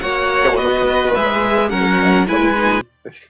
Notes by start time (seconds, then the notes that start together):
0.00 A#3 F#4 C#5 F#5
0.55 B3 B4 D#5
1.14 G#3 G#4 E5
1.69 F#3 C#4 A#4 F#5
2.26 G#3 E4 B4 G#5
2.56 D#4